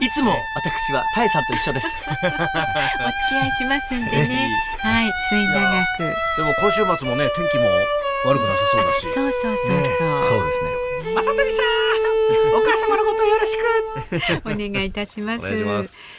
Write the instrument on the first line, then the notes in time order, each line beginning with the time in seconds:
violin
0.00 A5
2.02 G5
4.00 A5
4.78 G5
5.00 F#5
5.99 E5
7.03 D5
8.01 C#5
9.02 B4
11.04 A4